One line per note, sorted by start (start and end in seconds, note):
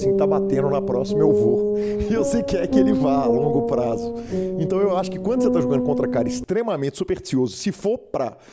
0.00 1.07 G3
1.07 2.14 G#3
2.15 2.69 C#4
2.71 3.21 C4
3.21 4.29 A#3
4.30 5.34 F#3
5.34 6.41 B3